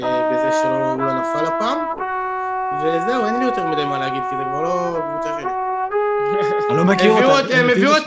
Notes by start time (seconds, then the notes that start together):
0.02 D#4
0.98 E4
1.99 F#4
4.94 E4
5.43 F#4
5.91 G#4
6.89 F#4